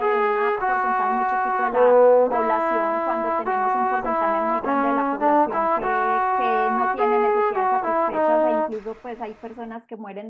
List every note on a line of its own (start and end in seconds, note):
0.00 0.58 G#4
0.60 1.72 F#4
1.72 2.31 B3
2.31 3.45 E4
3.45 4.03 F#4
4.05 4.63 E4
4.64 5.19 C#4
5.19 5.48 D4
5.53 5.82 E4
5.82 6.97 F#4
6.97 7.55 G#4
7.55 7.83 F#4
7.83 8.12 E4
8.13 8.71 D#4